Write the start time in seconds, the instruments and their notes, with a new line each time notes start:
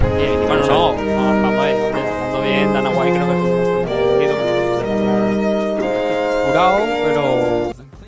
0.00 double bass G#3, horn C4 D#4, violin G#4
0.95 double bass G3, horn D#4, violin A#4
1.91 double bass G#3, horn G#4, violin C5
2.42 double bass G3
2.90 double bass F3, horn F4
3.36 horn G#4 C5
3.86 double bass A#3, horn G4 A#4, violin D5
4.34 double bass G#3, horn F4
4.81 double bass G3, horn D#4, violin D#5
5.80 double bass G#3, horn C5, violin F5
6.76 double bass A#3, horn D4 A#4
7.28 horn F4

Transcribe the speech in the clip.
también, y Bueno, a- no, ah, vamos a ver, a ver, hablando bien, Dana White creo que tenía una enfermedad del oído que no sé si se la habrá Correcto. curado, pero... O